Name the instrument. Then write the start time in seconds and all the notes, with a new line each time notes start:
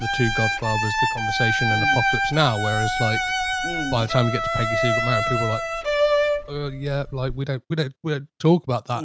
violin
0.00 G5
0.62 A5
1.17 G5
2.32 F#5
4.09 E5
5.84 D5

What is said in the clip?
the two Godfathers, the Conversation, and Mm. Apocalypse Now. Whereas like Mm. by the time you get to Peggy Sue got married, people are like, oh yeah, like we don't we don't we don't talk about that.